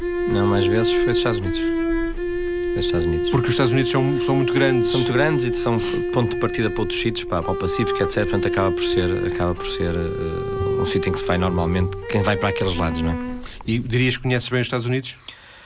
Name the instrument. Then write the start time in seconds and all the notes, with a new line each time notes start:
viola
0.00 F4
1.43 E4
2.16 F4
7.42 G4
8.13 F4
9.56 G4
12.02 A#4
12.73 B3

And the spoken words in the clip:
Não, mais vezes foi os Estados Unidos. Foi os Estados Unidos. Porque os Estados Unidos são, são muito grandes. São muito grandes e são ponto de partida para outros sítios, para, para o Pacífico, etc. Portanto, acaba por ser, acaba por ser uh, um sítio em que se vai normalmente quem vai para aqueles lados, não é? E dirias que conheces bem os Estados Unidos?